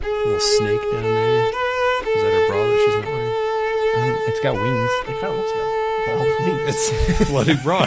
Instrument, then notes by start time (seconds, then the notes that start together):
violin
0.02 G#4
1.02 A4
1.52 B4
2.04 A4
2.52 G#4
3.04 A4
4.54 B4
5.05 A4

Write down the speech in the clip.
Little snake down there. Is that her bra that she's not wearing? Um, it's got wings. It kind of looks like a bra with wings. It's bloody bra.